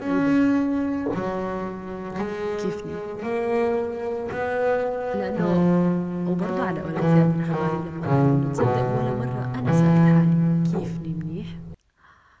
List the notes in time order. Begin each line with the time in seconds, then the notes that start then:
0.00 C#4
1.13 F#3
2.18 G#3
3.22 A#3
4.31 B3
5.37 F3
6.43 F#3
7.00 E3
7.51 D#3
8.06 C#3
8.61 B2
9.67 E3